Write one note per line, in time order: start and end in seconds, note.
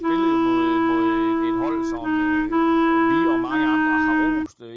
0.00 1.98 E4
2.00 2.48 D#4
2.48 3.46 E4
3.46 4.46 D#4